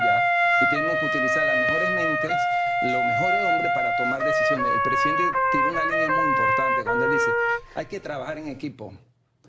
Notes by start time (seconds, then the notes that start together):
0.00 F5
0.75 D#5
2.29 F5
4.18 D#5
4.57 C#5
5.34 C5
5.72 C#5
5.90 D#5
6.08 C5
6.86 A#4